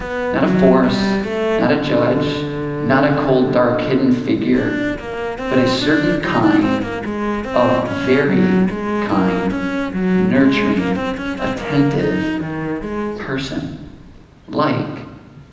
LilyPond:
\new Staff \with { instrumentName = "cello" } { \time 4/4 \tempo 4 = 145 b4 fis4 g4 a4 | d1~ | d2. d'4 | ais4 c'4 d'4 dis'8 d'8 |
c'8 ais8 gis4 c'4 cis'4 | fis4 gis4 ais4 cis'4 | fis4 gis4 ais8 c'8 cis'8 c'8 | ais4 dis'4 dis4 gis4 | }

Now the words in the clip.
not a force, not a judge, not a cold, dark, hidden figure, but a certain kind of very kind, nurturing, attentive person, like